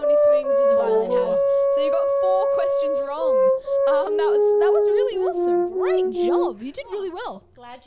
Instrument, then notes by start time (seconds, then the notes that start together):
horn
0.00 D5
0.43 C#5
0.84 A4
1.08 B4
1.24 C#5
3.17 C5
3.63 C#5
4.04 G#4
5.12 F#4
5.32 F4
5.71 F#4
6.13 F4